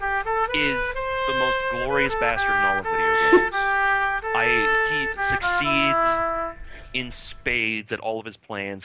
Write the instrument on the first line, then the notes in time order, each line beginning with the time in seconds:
oboe
0.00 G4
0.25 A4
0.48 B4
0.94 C5
1.89 B4
2.09 A4
2.35 G4
2.83 A4
3.51 G4
4.22 A4
5.16 G4
5.41 F4
5.63 E4